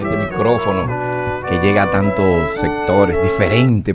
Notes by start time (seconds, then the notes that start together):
0.00 E3 G4 C#5 E5
0.29 F#3 F#4 A#4 C#5
0.57 E4
0.83 B2 F#4 B4
0.90 D4
1.41 B3 F#4 B4 D5
2.00 C#4 E4 E5
2.25 A4
2.56 D4 F#5
3.11 A3 C#4 E5
3.42 G4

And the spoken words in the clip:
este micrófono, que llega a tantos sectores diferentes.